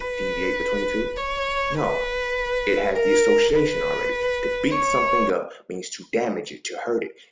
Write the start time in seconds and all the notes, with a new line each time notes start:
0.00 B4
1.16 C#5
1.76 B4
2.94 A#4
3.54 B4
4.71 C#5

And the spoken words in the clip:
deviate between the two? No. It has the association already. To beat something up means to damage it, to hurt it.